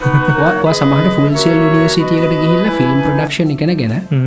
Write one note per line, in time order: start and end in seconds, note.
0.00 0.32 B3
0.00 0.64 D#4
0.00 0.65 F#4
0.00 0.31 B4
0.33 0.66 A#3
0.33 0.67 C#5
0.64 1.32 G#3
0.64 1.30 G#4
0.64 1.30 B4
0.64 1.29 D#5
1.29 1.98 A#3
1.29 2.64 F#4
1.29 1.96 C#5
1.29 1.95 E5
1.96 2.64 B3
1.96 3.27 B4
1.96 2.64 D#5
2.64 3.27 E3
2.64 2.97 E4
2.64 3.27 G#5
2.97 3.27 D#4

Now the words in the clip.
වා සමහට ෆුල්සෙල් යනිවසිටියකට ගිහිල්ල ෆිල්ම් ප්‍රඩක්ෂණ එකන ගැන.